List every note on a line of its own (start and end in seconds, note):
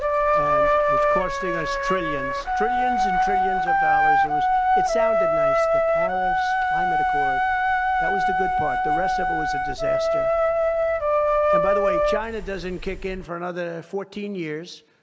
0.00 1.20 D5
1.20 2.42 C#5
2.44 3.65 F#5
3.65 4.26 G5
4.27 4.88 F#5
4.88 6.08 E5
6.08 9.75 F#5
9.77 11.00 E5
11.00 12.22 D5